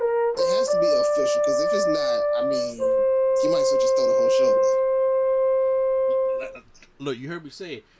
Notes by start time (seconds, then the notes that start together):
0.00 A#4
0.36 C5
0.67 D5
2.78 C5